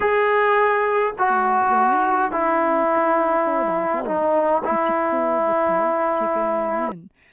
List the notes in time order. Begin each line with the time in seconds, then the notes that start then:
0.00 G#4
1.18 F#4
2.31 E4
4.04 D#4
4.64 E4